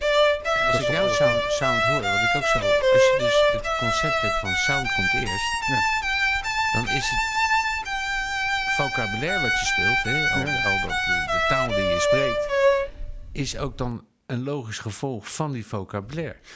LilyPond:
\new Staff \with { instrumentName = "violin" } { \time 4/4 \tempo 4 = 149 d''4 e''4 d''2 | e''4 f''4 e''8 d''8 c''4 | d''4 e''2 fis''4 | g''4 ais''4 a''4 g''4 |
a''4 g''8 a''2 g''8~ | g''2. fis''4 | g''4 fis''4 g''4 fis''4 | e''4 d''2 cis''4 | }